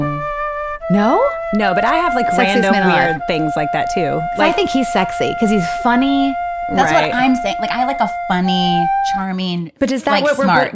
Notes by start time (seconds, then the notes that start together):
0.00 D5
0.80 E5
1.59 F5
2.38 G5
3.19 F5
8.42 G5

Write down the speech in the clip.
Um, No? no, but I have like Sexiest random man alive. weird things like that too. 'Cause I think he's sexy because he's funny. That's Right. what I'm saying. Like I like a funny, charming, But is that like, what smart.